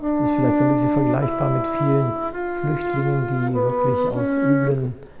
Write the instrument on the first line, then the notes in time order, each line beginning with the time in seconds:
bassoon
0.00 D4
1.20 E4
2.33 F4
3.52 B3
4.14 C#4